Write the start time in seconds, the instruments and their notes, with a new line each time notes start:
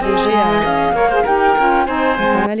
0.00 cello C4, saxophone G#4, oboe D#5, flute G#5
0.31 cello G#3
0.64 cello C#4, flute F5
0.92 cello A#3, saxophone A#4, oboe C#5
1.09 saxophone G#4, oboe C5
1.23 cello D#4, saxophone G4, oboe A#4, flute G5
1.57 cello C#4, saxophone F4
1.85 cello C4, saxophone D#4, oboe C5, flute G#5
2.18 cello G#3, saxophone C4